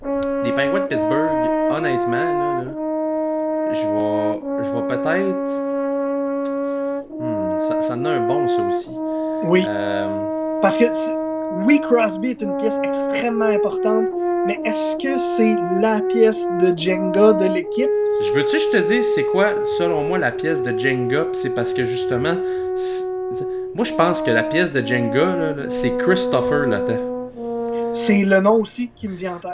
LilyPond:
\new Staff \with { instrumentName = "horn" } { \time 4/4 \tempo 4 = 68 cis'4 dis'4 f'4 dis'4~ | dis'4 cis'2. | dis'4 f'4 dis'2~ | dis'2 cis'4 gis'8 fis'8 |
f'8 dis'8 f'4 fis'8 f'8 dis'4 | gis'2. fis'4~ | fis'2. dis'4 | cis'4 b2 ais4 | }